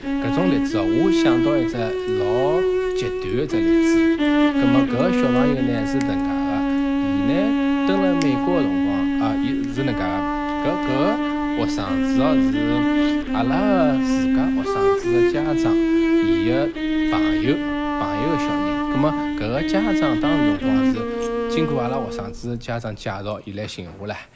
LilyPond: \new Staff \with { instrumentName = "viola" } { \time 4/4 \tempo 4 = 86 cis'4 e'4. fis'4.~ | fis'4 e'4 d'8 cis'8 b4 | cis'1~ | cis'2 d'2~ |
d'4 c'4 d'4 c'4~ | c'4 g'8 f'8 e'2 | dis'4 d'2. | dis'4 d'8 c'8 ais2 | }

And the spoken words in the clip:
搿种例子哦，我想到一只老极端一只例子。葛末搿个小朋友呢是能介个，伊呢蹲辣美国个辰光，啊，伊是能介个。搿搿学生子哦是阿拉个自家学生子个家长，伊个朋友朋友个小人。葛末搿个家长当时辰光是经过阿拉学生子家长介绍，伊来寻我唻。